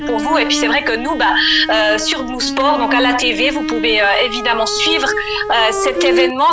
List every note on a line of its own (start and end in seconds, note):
0.00 0.78 D4
0.78 2.36 D#4
2.38 3.17 C#4
3.18 3.97 D#4
3.97 5.54 G#4
5.54 5.94 G4
5.95 6.30 F4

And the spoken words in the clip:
pour vous. Et puis c'est vrai que nous, bah, euh, sur Blue Sport, donc à la TV, vous pouvez euh, évidemment suivre euh, cet événement.